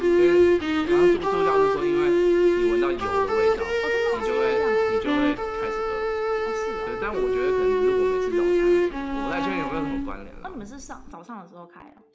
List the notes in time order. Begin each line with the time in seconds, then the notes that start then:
0.00 F4
0.60 D#4
0.87 F4
1.22 G4
1.77 F4
3.00 G4
3.28 A4
3.59 A#4
4.19 A4
5.04 D4
5.37 A4
7.13 F#4
8.31 F4
8.91 C#4